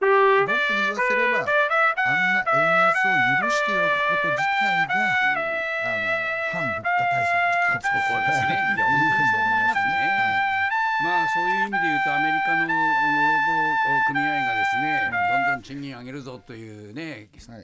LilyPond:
\new Staff \with { instrumentName = "trumpet" } { \time 4/4 \tempo 4 = 123 g'4 d''4 b'4 d''8 e''8 | fis''4 e''4 fis''4 d''4~ | d''4 g''4 fis''4 e''4~ | e''2 f''2 |
g''2 a''2 | g''2 a''2 | g''2 a''2~ | a''4 g''2 f''4 | }